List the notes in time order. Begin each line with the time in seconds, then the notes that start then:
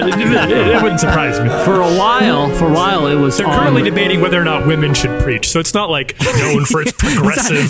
0.00 G#3 D#4 C5 G#5
0.48 A3 F5
0.97 A#3 D4 A#4
1.23 G#4
1.46 D#3 A#3 F#4 D#5
1.96 G#3 B3 G#4
2.19 F#3
2.44 F3 C#4 C#5
2.95 F#3 F#4 A#4
3.43 F3 D#4 B4
3.66 D#3
3.89 F3 C#4 G#4 C#5
4.15 B4
4.40 F#3 F#4 A#4
4.87 B2 D4
4.93 B4